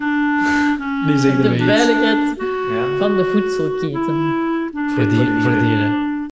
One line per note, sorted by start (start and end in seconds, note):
0.00 0.78 D4
0.78 1.56 C#4
1.57 2.36 D4
2.36 3.91 F#4
3.91 4.70 E4
4.72 6.30 D4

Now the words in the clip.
Die De veiligheid ja? van de voedselketen. Voor, die, voor dieren.